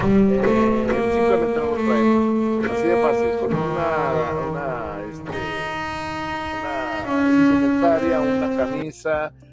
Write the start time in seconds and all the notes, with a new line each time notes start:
0.00 G3
0.45 A3
0.91 A#3
1.76 A3
2.66 A#3
3.51 D#3
5.32 D#4
7.05 C#4
7.93 C4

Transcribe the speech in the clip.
eh, simplemente no lo traemos. Así de fácil, con una, una, este, una indumentaria, una camisa,